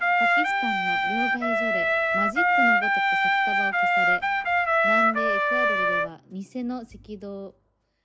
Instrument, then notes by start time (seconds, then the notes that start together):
trumpet
0.00 F5
0.44 G5
1.40 E5
2.35 F5
2.81 G5
3.72 F5
4.21 G5
4.44 F5
4.66 E5
5.14 D5